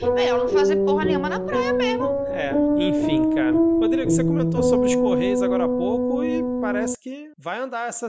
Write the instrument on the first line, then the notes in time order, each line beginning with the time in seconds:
tuba
0.01 B3
0.50 G3
1.02 F#3
1.51 B3
1.99 C#4
2.51 D4
3.02 D#4
3.52 E4
4.05 E3
4.55 B3